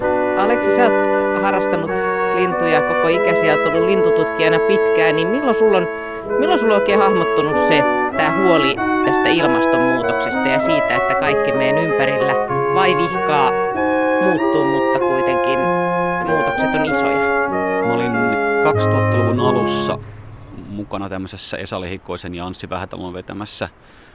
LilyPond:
<<
  \new Staff \with { instrumentName = "trumpet" } { \time 4/4 \tempo 4 = 96 b'2. cis''4 | d''4 e''4 cis''2~ | cis''2 b'4 cis''4 | d''4 e''4 fis''8 a''8 gis''4 |
fis''4 e''4 dis''2 | cis''2 gis''4 ais''4 | gis''2 g''4 f''4 | dis''8 f''16 fis''16 f''4 dis''4 cis''4 | }
  \new Staff \with { instrumentName = "horn" } { \time 4/4 fis'4 b'2 ais'4 | b'2 a'2~ | a'2 b'4. a'8 | gis'8 fis'8 e'4 fis'4 b'4 |
cis''8 dis''4 cis''4. c''4 | gis'4 ais'4 c''4 cis''8 c''8~ | c''2 cis''8 dis''8 gis'4 | ais'4 gis'4. fis'8 f'4 | }
  \new Staff \with { instrumentName = "trombone" } { \time 4/4 d'2. fis'4~ | fis'4 e'2.~ | e'1 | d'4 cis'4 fis'4 e'4~ |
e'8 dis'8 e'8 fis'8 gis'8 dis'8 gis'8 fis'8 | f'4 fis'2 g'4 | f'2~ f'8 dis'8 cis'4~ | cis'2 c'4 gis4 | }
  \new Staff \with { instrumentName = "tuba" } { \time 4/4 b4 g2 fis4 | b4 gis4 a2~ | a2 gis4 a4 | b4 cis'4 dis'4 e'4 |
ais8 c'8 cis'4 gis2 | cis4 fis4 dis'4 e'4 | f'4 f4 ais8 c'8 cis'4 | fis4 gis4 gis,4 cis4 | }
>>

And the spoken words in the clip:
Aleksi, sä oot harrastanut lintuja koko ikäsi ja oot ollut lintututkijana pitkään, niin milloin sulla on, milloin sulla on oikein hahmottunut se, tämä huoli tästä ilmastonmuutoksesta ja siitä, että kaikki meidän ympärillä vai vihkaa muuttuu, mutta kuitenkin muutokset on isoja? Mä olin 2000-luvun alussa mukana tämmöisessä Esa Lehikoisen ja Anssi Vähätalon vetämässä